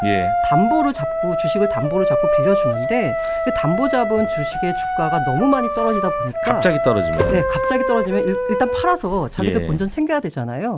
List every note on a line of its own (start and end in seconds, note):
0.00 0.90 F5
0.94 1.83 E5
1.83 2.72 D5
2.72 4.51 E5
4.51 5.39 F#5
5.39 6.28 D5
6.33 7.17 E5
7.17 8.07 C5
8.09 8.98 B4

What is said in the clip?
예. 담보를 잡고 주식을 담보를 잡고 빌려주는데 그 담보 잡은 주식의 주가가 너무 많이 떨어지다 보니까 갑자기 떨어지면 네, 갑자기 떨어지면 일 단 팔아서 자기들 예. 본전 챙겨야 되잖아요.